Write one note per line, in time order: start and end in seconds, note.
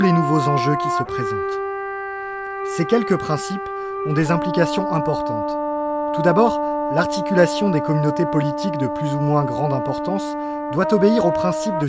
0.00 1.05 F4
1.06 4.22 G4
4.23 10.79 D4
10.79 11.85 D#4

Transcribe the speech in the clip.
les nouveaux enjeux qui se présentent. Ces quelques principes ont des implications importantes. Tout d'abord, l'articulation des communautés politiques de plus ou moins grande importance doit obéir au principe de